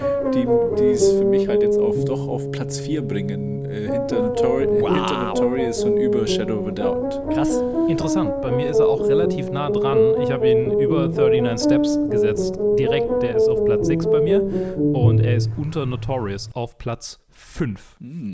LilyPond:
\new Staff \with { instrumentName = "tuba" } { \time 4/4 \tempo 4 = 124 cis'8 c'8 ais8 gis8 g4 gis4 | cis1 | cis'8 b8 ais8 gis8 fis4 b8 ais8 | gis4 fis4 b8 cis'8 dis'8 b8 |
e'8 dis'8 cis'8 b8 a8 gis8 fis4 | gis8 a8 b8 a8 gis8 e8 a8 b8 | d'4 gis8 fis8 gis8 ais8 b8 a8 | gis8 e8 a8 g8 fis8 d8 a,4 | }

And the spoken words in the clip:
die, die es für mich halt jetzt auf doch auf Platz 4 bringen, äh, hinter, Notori Wow. hinter Notorious und über Shadow of a Doubt. Krass. Interessant. Bei mir ist er auch relativ nah dran. Ich habe ihn über 39 Steps gesetzt. Direkt, der ist auf Platz 6 bei mir. Und er ist unter Notorious auf Platz 5.